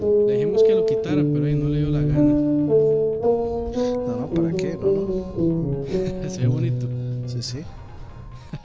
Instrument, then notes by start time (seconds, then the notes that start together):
tuba
0.00 G#3
0.53 A3
1.07 D3
2.14 D4
2.68 A3
3.20 A#3
3.74 B3
4.32 E3
4.51 F#3
4.82 G3
5.06 F#3
5.37 E3
5.62 C#3
5.91 F#3
6.40 B2